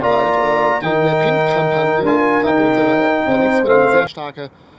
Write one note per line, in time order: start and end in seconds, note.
0.00 0.82 A#3
0.00 0.81 F4
0.00 0.82 D5
0.00 0.81 A#5
0.81 2.02 D#3
0.81 2.05 D#4
0.81 3.26 A#4
0.81 2.03 G5
2.02 2.43 D4
2.02 2.43 F4
2.02 2.45 G#5
2.43 3.64 D#4
2.43 3.25 D#4
2.43 3.67 G5
3.25 3.64 C4
3.25 4.07 C5
3.64 4.05 A3
3.64 4.05 C4
3.64 4.07 F5